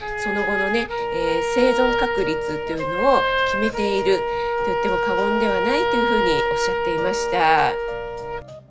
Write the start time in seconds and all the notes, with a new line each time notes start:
0.00 G#4
0.89 A#4
2.78 C5
3.72 A#4